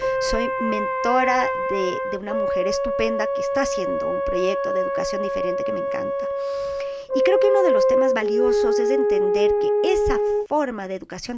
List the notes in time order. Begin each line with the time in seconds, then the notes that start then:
0.00 C5
2.27 C#5
7.09 C5
8.19 G#4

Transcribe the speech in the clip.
soy mentora de, de una mujer estupenda que está haciendo un proyecto de educación diferente que me encanta. Y creo que uno de los temas valiosos es entender que esa forma de educación